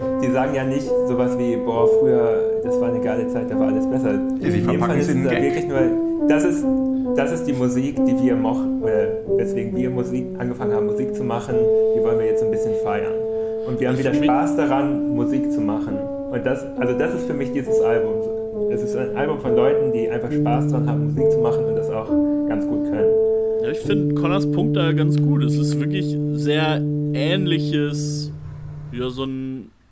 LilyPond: \new Staff \with { instrumentName = "tuba" } { \time 4/4 \tempo 4 = 68 c'4 b4 a4 b4 | c'4 f4 f'8 e'8 d'8 c'8 | b4 c'4 a8 g8 fis4 | gis4 a2. |
d'2 cis'4 b4 | a4 gis4 a4 d4 | a4 d'4 a4 d4~ | d1 | }